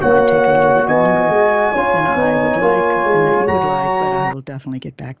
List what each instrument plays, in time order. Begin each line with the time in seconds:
0.00 tuba A#3, trombone F#4, horn C#5, trumpet F#5
0.86 tuba B3, horn D#5, trumpet G#5
1.28 tuba G#3
1.72 tuba C#4, trombone F4, horn C#5
2.15 tuba B3, trombone D#4
2.61 tuba A#3, trombone F4
3.03 tuba G#3
3.47 tuba F#3, trombone F#4, trumpet A#5